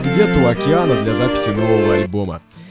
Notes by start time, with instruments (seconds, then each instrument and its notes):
0.00 cello F3, viola C4, violin A4 F5
0.52 cello G3, viola A#3, violin G4 D#5
0.80 cello A3, viola C4
1.02 cello A#3, viola D4, violin F4 D5
1.31 violin G4
1.42 viola D#4
1.54 cello A3, viola F4, violin A4 C5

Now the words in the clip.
где-то у океана для записи нового альбома.